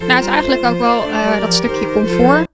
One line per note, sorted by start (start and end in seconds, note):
0.00 0.20 F3
0.00 1.02 F4
0.00 0.20 A4
0.00 0.82 C5
0.20 0.40 G3
0.20 0.40 A#4
0.41 0.63 A3
0.41 1.22 C5
0.63 0.83 F3
0.83 0.99 A#3
0.83 1.65 D5
0.99 1.20 A3
0.99 1.22 D4
1.21 1.42 G3
1.21 2.07 G4
1.21 2.03 A#4
1.42 1.62 F3
1.64 2.03 D#3
1.64 2.46 C5
2.03 2.44 F3
2.03 2.26 F4
2.03 2.44 A4
2.26 2.46 D#4